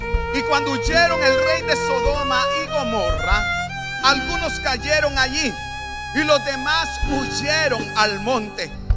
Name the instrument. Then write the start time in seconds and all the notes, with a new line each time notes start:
violin
0.00 A#4
1.06 C5
1.60 A#4
2.13 C#5
2.67 D#5
3.18 F5
3.68 G5
4.78 G#5